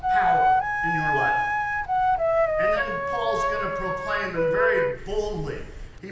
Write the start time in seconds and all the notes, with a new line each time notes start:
0.00 F#5
0.60 G#5
1.86 F#5
2.18 E5
2.46 D#5
2.77 C#5
4.34 B4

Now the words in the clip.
power in your life. And then Paul's going to proclaim, and very boldly, he